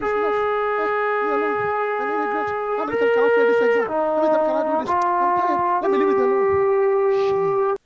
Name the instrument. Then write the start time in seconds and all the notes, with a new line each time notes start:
trombone
0.00 G#4
2.89 A#4
3.88 D#4
4.86 F4
5.83 G4